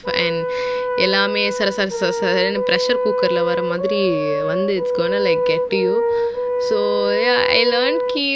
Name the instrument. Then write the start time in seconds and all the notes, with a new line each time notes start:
horn
0.03 B4
1.90 A#4
2.53 B4
3.77 C#5
4.75 B4
5.70 A#4
6.33 B4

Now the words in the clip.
and எல்லாமே சர சர சர சரன்னு pressure குக்கரில் வர மாதிரி வந்து it's gonna like get to you so yeah I learn Ki